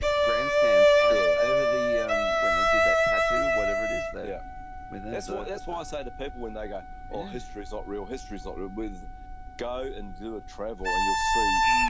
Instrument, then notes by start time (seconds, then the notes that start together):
violin
0.01 D5
2.08 E5
4.14 F#5
10.85 A5